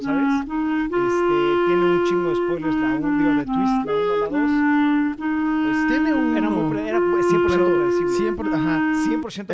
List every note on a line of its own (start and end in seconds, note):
0.00 0.43 C#4
0.46 0.89 D#4
0.89 2.58 F4
2.58 2.99 D#4
2.99 3.42 D4
3.44 3.85 C4
3.85 4.27 G#4
4.29 5.14 D4
5.18 6.89 D#4
6.89 8.37 F4
8.37 9.23 D#4